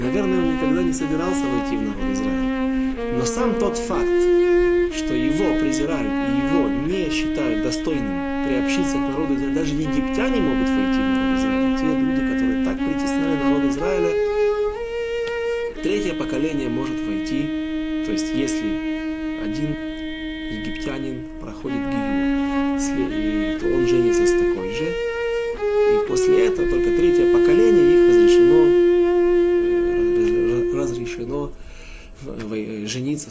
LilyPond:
\new Staff \with { instrumentName = "viola" } { \time 4/4 \tempo 4 = 61 c'4 cis'4 c'4 ais4 | f'4 dis'4 cis'4 dis'4 | cis'2 c'2~ | c'4 cis'4 gis'4 ais'4 |
dis'1~ | dis'2 cis'4. dis'8 | f'4 ais'4 gis'8 fis'8 f'4~ | f'1 | }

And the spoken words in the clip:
наверное, он никогда не собирался войти в народ Израиля. Но сам тот факт, что его презирают и его не считают достойным приобщиться к народу Израиля, даже египтяне могут войти в народ Израиля. Те люди, которые так притесняли народ Израиля, третье поколение может войти, то есть если один египтянин проходит гиюр, то он женится с такой же, и после этого только третье поколение их разрешено, э, разрешено жениться